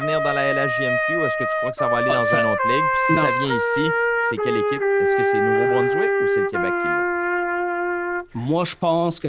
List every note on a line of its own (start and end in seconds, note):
0.00 1.74 D#5
1.77 2.58 D5
2.58 3.45 C5
3.49 4.36 A#4
4.37 4.79 G#4
4.79 6.53 G4
6.53 8.27 F4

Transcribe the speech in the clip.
venir dans la LHJMQ ou est-ce que tu crois que ça va aller ah, dans une autre ligue? Puis si ça vient ici, c'est quelle équipe? Est-ce que c'est Nouveau-Brunswick ou c'est le Québec qui l'a? Moi, je pense que